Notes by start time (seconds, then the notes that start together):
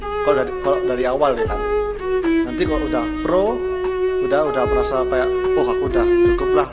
0.01 G#4
0.47 F#4
1.22 G#4
1.37 A4
1.46 G#4
1.99 F#4
2.23 E4
2.47 D#4
3.46 F#4
4.44 G#4
4.93 F#4
5.90 F4
6.38 F#4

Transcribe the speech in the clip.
Kalau dari kalau dari awal ya kan. Nanti kalau udah pro udah udah merasa kayak oh aku udah cukup lah